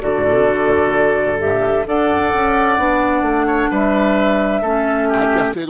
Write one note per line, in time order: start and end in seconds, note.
0.00 1.86 D3
0.00 1.38 F#4
0.00 1.87 A4
0.00 1.38 D5
1.38 1.84 G4
1.38 1.86 E5
1.86 2.32 D4
1.86 2.78 A4
1.86 3.46 D5
1.86 3.72 F#5
2.33 2.77 C#4
2.77 3.21 B3
2.77 4.62 D4
3.21 3.67 A3
3.46 3.69 C#5
3.70 4.61 G3
3.70 4.61 B4
3.70 5.54 E5
4.61 5.53 A3
4.61 5.54 C#4
4.61 5.07 A4
5.08 5.54 G4